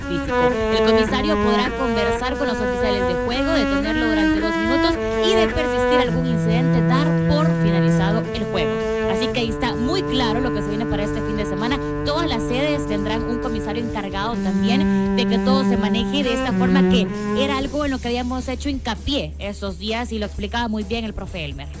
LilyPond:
\new Staff \with { instrumentName = "cello" } { \time 4/4 \tempo 4 = 109 cis'8 b8 a4 gis4 ais4 | b2 cis'4 dis'4 | e'4 a4 b4 e4~ | e2. a4~ |
a4 d2.~ | d1~ | d2 g2~ | g4. c'8 fis4 gis4 | }